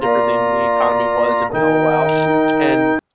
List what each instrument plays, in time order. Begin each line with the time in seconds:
0.00 tuba A#3, trombone F4, horn D5, trumpet A#5
1.50 tuba D#3, trombone D#4, horn A#4, trumpet G5
2.25 tuba D#4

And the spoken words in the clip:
different than the economy was in Vanilla WoW, and